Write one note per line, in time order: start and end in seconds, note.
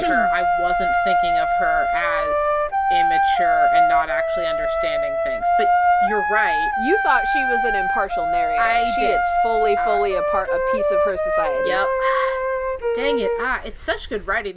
0.00 2.01 F5
2.01 2.68 D5
2.71 3.35 G5
3.35 4.02 F5
4.06 5.40 E5
5.40 6.07 F5
6.07 6.71 G#5
6.71 8.06 G5
8.08 10.09 F5
10.09 10.43 D5
10.46 10.77 C5
10.77 11.11 D5
11.14 11.43 D#5
11.43 12.78 C5
12.80 13.48 A#4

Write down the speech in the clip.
her, I wasn't thinking of her as immature and not actually understanding things. But you're right. you thought she was an impartial narrator. I she did. is fully, fully a part, a piece of her society. Yep. Dang it. Ah, it's such good writing